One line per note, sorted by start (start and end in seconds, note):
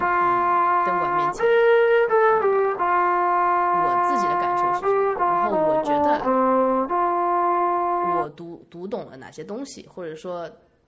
0.00 1.35 F4
1.39 2.08 A#4
2.08 2.41 A4
2.41 2.75 G4
2.78 4.82 F4
4.82 5.16 G4
5.18 5.50 F4
5.50 5.84 D#4
5.84 6.19 D4
6.23 6.88 C4
6.88 8.26 F4